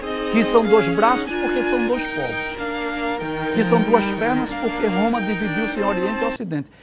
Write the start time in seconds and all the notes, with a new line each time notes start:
0.00 C4 D#4 G#4 D#5
0.63 C#4 F5
0.96 D#4 F#5
1.26 D4 F4 A#4 G#5
1.89 D#4 G5
2.57 A#3 D4 F5
3.18 D#3 D#4 G5
3.54 F3
3.85 G3
4.16 D#3
4.46 A#3 D4 F5
5.12 D#4 G5
5.44 D4
5.74 C4 C5 A5